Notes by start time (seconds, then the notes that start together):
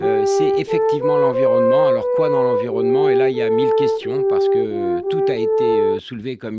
0.00 G4
0.67 A4
1.00 B4
1.32 C5
1.99 B4
2.68 G4
3.33 A4
4.01 G4
4.69 F4
5.02 G4
5.35 A4